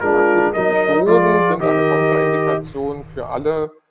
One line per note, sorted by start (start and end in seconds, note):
0.00 0.53 G#3
0.00 0.54 D4
0.00 0.53 F4
0.00 0.52 A#4
0.52 1.06 F#3
0.52 1.06 D#4
0.52 1.05 A#4
0.52 1.04 D#5
1.06 1.57 F3
1.06 1.59 F4
1.06 1.56 G#4
1.06 1.58 D5
1.56 2.61 D#3
1.56 2.63 G4
1.56 2.60 A#4
1.56 2.64 D#5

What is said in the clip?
Akute Psychosen sind eine Kontraindikation für alle